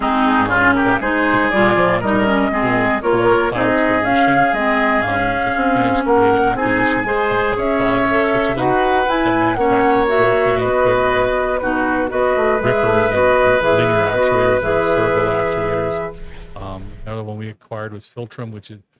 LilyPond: <<
  \new Staff \with { instrumentName = "flute" } { \time 4/4 \tempo 4 = 119 gis'4. ais'8 c''4 d''4 | dis''2 cis''4 dis''4 | f''4 dis''4 f''2 | fis''4 gis''2 e''4~ |
e''4 fis''4 gis''4 fis''4 | e''4 dis''2 b'4 | dis''4 e''4 dis''4 e''4 | dis''4 e''2. | }
  \new Staff \with { instrumentName = "oboe" } { \time 4/4 dis'4 f'8 g'8 gis'2 | ais'4 gis'4 ais'4 gis'4~ | gis'1 | ais'4 gis'4 c''4 cis''4~ |
cis''4 b'2 cis''4~ | cis''4 b'2 fis'4 | b'1~ | b'1 | }
  \new Staff \with { instrumentName = "clarinet" } { \time 4/4 c'4 cis'4 dis'4 f'4 | dis'8 cis'8 c'4 f'4 dis'4 | cis'4 c'4 cis'2~ | cis'4 dis'4 gis'2 |
a'4 fis'4 e'4 cis'4 | fis'2. dis'4 | fis'4 gis'4 fis'4 gis'4 | fis'4 gis'2. | }
  \new Staff \with { instrumentName = "bassoon" } { \time 4/4 gis4 cis4 gis4 g8 f8 | g4 gis4 ais4 c'4 | cis'4 gis4 cis'4 c'4 | ais4 c'4 gis4 cis'4~ |
cis'4 dis'4 e'4 ais4~ | ais4 b2 b,4 | b8 a8 gis8 a8 b4 e4 | b4 e2. | }
>>